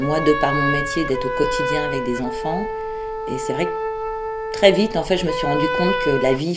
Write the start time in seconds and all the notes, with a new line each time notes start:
0.00 C#5
1.12 B4
2.23 A4
5.26 B4